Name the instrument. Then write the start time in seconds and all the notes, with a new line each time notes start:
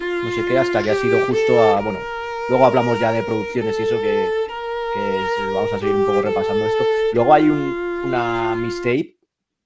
violin
0.00 F4
0.87 G4
1.32 A4
1.78 A#4
3.60 A4
4.48 A#4
5.81 G4
6.25 A4
7.17 F4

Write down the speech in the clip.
no sé qué, hasta que ha sido justo a, bueno, luego hablamos ya de producciones y eso que, que vamos a seguir un poco repasando esto. Luego hay un, una mixtape